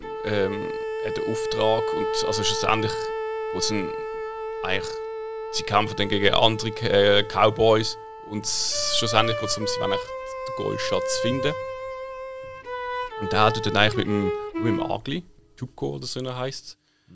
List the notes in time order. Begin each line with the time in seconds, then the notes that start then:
0.02 A4
8.70 D5
9.60 B4
10.05 C5
12.64 B4
13.10 A4
13.82 G#4
13.93 F#4
14.06 G#4
14.53 E4